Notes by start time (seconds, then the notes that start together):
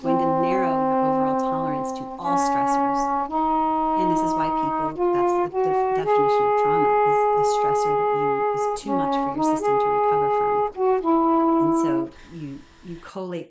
0.00 C4
2.18 C#4
3.28 D#4
4.93 F4
5.49 F#4
6.03 G#4
8.83 C#4
9.35 D#4
9.59 G#4
10.75 F#4
11.00 E4